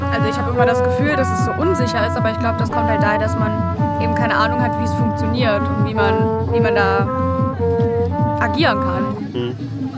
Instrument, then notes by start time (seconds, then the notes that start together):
trombone
0.00 C#4
0.54 B3
1.11 F#4
1.61 E4
2.71 D4
3.24 E4
3.77 D4
5.41 C#4
5.93 A3
6.49 A#3
7.03 C4
7.56 A#3
8.09 D4
8.61 C4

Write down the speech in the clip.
Also ich habe immer das Gefühl, dass es so unsicher ist, aber ich glaube, das kommt halt daher, dass man eben keine Ahnung hat, wie es funktioniert und wie man, wie man da agieren kann.